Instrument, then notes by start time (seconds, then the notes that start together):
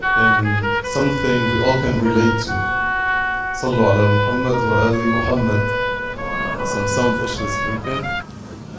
oboe
0.01 F#4
0.43 G#4
0.62 A#4
0.82 B4
2.03 A#4
2.47 F#4
3.71 B4
4.52 A#4
4.92 C#5
5.35 B4
6.16 C#5
6.57 B4
7.37 C#5
7.83 D#5
8.02 F5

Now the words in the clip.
in something we all can relate to. Sallu ala Muhammad wa ali Muhammad some sound issues weekend.